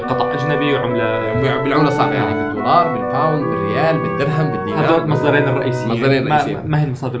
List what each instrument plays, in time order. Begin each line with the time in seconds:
0.00 tuba B3, trombone F#4, horn B4, trumpet D5
0.85 tuba C#4, trombone E4, trumpet E5
1.26 horn A4
1.70 tuba D4, trombone D4, trumpet F#5
2.13 trombone E4
2.55 tuba B3, trombone F#4, horn B4, trumpet E5
3.00 trumpet D5
3.39 tuba E3, trombone G4, trumpet C#5
4.24 tuba F#3, trombone F#4, horn A#4
4.69 trombone E4
5.08 tuba B2, trombone D#4, horn F#4, trumpet B4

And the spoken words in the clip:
قطع أجنبي وعملة بالعملة الصعبه نعم. يعني بالدولار بال pound بالريال بالدرهم بالدينار هذول المصدرين الرئيسيين مصدرين ما- الرئيسيين. ما هي المصادر